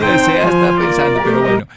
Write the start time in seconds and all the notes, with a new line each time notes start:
0.00 C4 D#4 C5 G5
0.40 F3 F4 G#5
0.77 A#3 A#4 D5
1.21 A3 G4
1.41 G3 D#5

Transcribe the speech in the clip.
desea, está pensando, pero bueno.